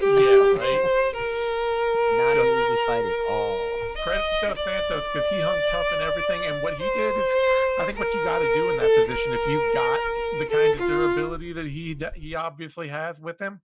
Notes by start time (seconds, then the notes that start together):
0.00 G4
0.60 C5
1.12 A#4
3.95 D#5
4.56 D5
6.79 C5
7.96 A#4
8.80 A4
9.08 A#4
10.48 A4
10.79 F4